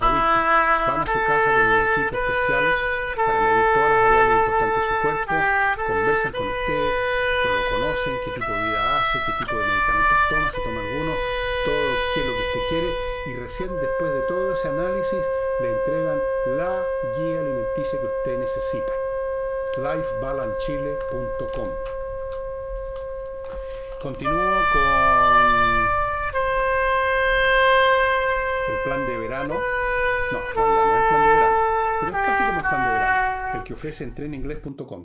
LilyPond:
\new Staff \with { instrumentName = "oboe" } { \time 4/4 \tempo 4 = 57 e'4 a'4 b'4 a'4~ | a'4 g'8 a'8 b'2 | e''4 d''4 b'2~ | b'4 c''2.~ |
c''1~ | c''2. d''4~ | d''4 c''2. | b'4 a'4. g'8 fis'4 | }